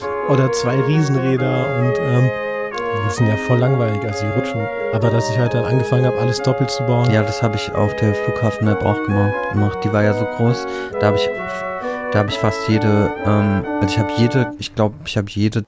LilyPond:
<<
  \new Staff \with { instrumentName = "trumpet" } { \time 4/4 \tempo 4 = 132 cis''2. f''4 | dis''2 cis''4 dis''4 | f''2. ais''4 | gis''2 f''2~ |
f''4 dis''2 fis''4 | gis''4 fis''2. | e''2 d''4 e''4 | fis''4 g''4 fis''2 | }
  \new Staff \with { instrumentName = "horn" } { \time 4/4 gis'4 ais'4. c''8 cis''4~ | cis''8. c''4~ c''16 ais'4 gis'4~ | gis'4 cis''2. | c''8 ais'8 c''4 cis''2~ |
cis''4 b'2 ais'4 | b'4 ais'4 b'4 fis'4 | b'4 cis''4 b'4 a'4~ | a'1 | }
  \new Staff \with { instrumentName = "trombone" } { \time 4/4 f'2 fis'4 gis'4~ | gis'2 f'4 dis'4 | cis'4 gis'4 ais'4 dis'4~ | dis'4 gis'2.~ |
gis'2. cis'8 fis'8~ | fis'8 f'8 fis'4 dis'4 cis'4 | b4 fis'2 e'4 | d'4 e'4 d'2 | }
  \new Staff \with { instrumentName = "tuba" } { \time 4/4 cis'8 b8 ais8 gis8 fis8 f8 dis8 cis8 | gis2 ais4 c'4 | cis'4. c'8 ais8 gis8 g4 | gis2 cis'2~ |
cis'4 gis2 ais8 dis'8 | b8 cis'8 fis4 b4 ais4 | gis4 fis4 b4 cis'4 | d'4 cis'4 d'2 | }
>>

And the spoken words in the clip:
oder zwei Riesenräder und ähm, die sind ja voll langweilig, also die Rutschen. Aber dass ich halt dann angefangen habe, alles doppelt zu bauen. Ja, das habe ich auf der Flughafen-App auch gemacht. gemacht. Die war ja so groß. Da habe ich, da habe ich fast jede, ähm, also ich habe jede, ich glaube, ich habe jede